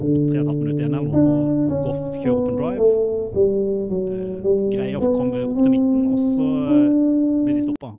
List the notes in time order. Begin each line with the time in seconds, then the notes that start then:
0.00 D3
1.13 D4
1.69 C#4
2.24 B3
2.77 A3
3.34 G3
3.89 F#3
4.42 G3
5.00 B3
5.55 C4
6.66 D4